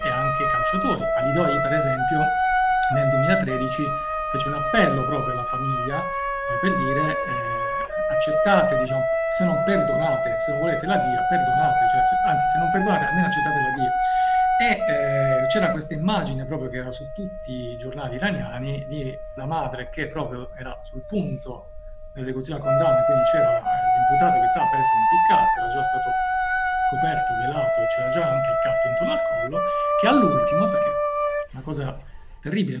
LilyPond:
\new Staff \with { instrumentName = "flute" } { \time 4/4 \tempo 4 = 61 dis''4 e''4 fis''4 e''8 dis''8~ | dis''2 cis''2 | dis''4 e''2 fis''4~ | fis''4 gis''4 fis''4 e''4 |
dis''1~ | dis''2. e''4 | fis''4 a''4 fis''2 | e''2 d''2 | }